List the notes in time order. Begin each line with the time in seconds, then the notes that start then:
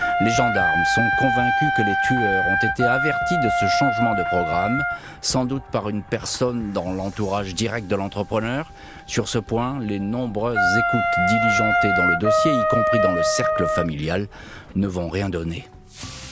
0.00 F5
0.55 G5
2.78 F5
5.00 G5
10.55 F5
12.23 D#5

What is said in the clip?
Les gendarmes sont convaincus que les tueurs ont été avertis de ce changement de programme, sans doute par une personne dans l'entourage direct de l'entrepreneur. Sur ce point, les nombreuses écoutes diligentées dans le dossier, y compris dans le cercle familial, ne vont rien donner.